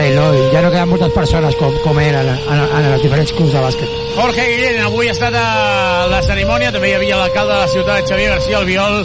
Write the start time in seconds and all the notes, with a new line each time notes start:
0.00 C5
0.76 A#4
2.34 A4
3.17 A#4
5.52 C5
6.33 D5
6.71 C5